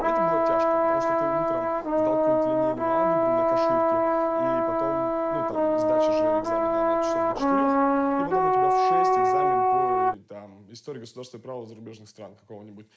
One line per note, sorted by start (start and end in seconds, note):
0.00 1.84 E4
1.84 2.76 D#4
2.76 5.53 E4
5.53 6.43 D#4
6.43 7.35 E4
7.38 8.30 C#4
8.30 10.14 F#4